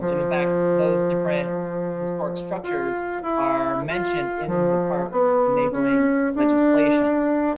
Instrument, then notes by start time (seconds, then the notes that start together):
bassoon
0.00 F3
2.63 F4
3.22 E4
3.89 F4
4.47 F3
5.11 B3
5.71 C#4
6.35 D4